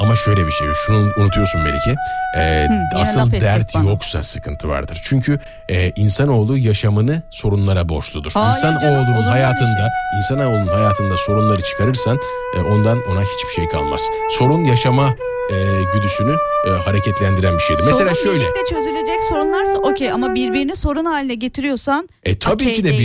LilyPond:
\new Staff \with { instrumentName = "flute" } { \time 4/4 \tempo 4 = 93 d''2 e''4 fis''4~ | fis''4 e''2.~ | e''1~ | e''4 fis''2. |
e''8 d''8 cis''8 d''8 cis''8 b'4.~ | b'4 a'2~ a'8 b'8 | cis''4 d''4 cis''4 d''4 | b'4 a'4 g'4 fis'4 | }